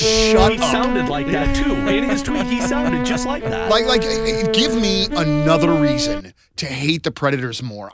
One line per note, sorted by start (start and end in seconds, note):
0.00 0.56 A3
0.56 1.12 B3
1.13 2.26 C#4
2.26 3.39 B3
3.40 5.10 A3
5.10 6.21 D4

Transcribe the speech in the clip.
Shut he up. sounded like that too. In his tweet, he sounded just like that. Like, like, eh, eh, give me another reason to hate the Predators more.